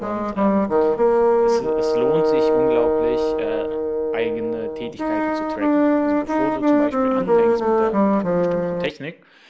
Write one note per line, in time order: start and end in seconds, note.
0.00 0.33 G#3
0.35 0.68 G3
0.68 0.96 D#3
0.96 1.62 A#3
1.62 4.91 D#3
4.98 5.59 D#4
5.59 6.25 D4
6.27 6.60 D#4
6.60 6.91 D4
6.91 7.23 C4
7.26 7.58 A#3
7.58 7.91 A3
7.92 8.22 G3
8.22 8.88 F3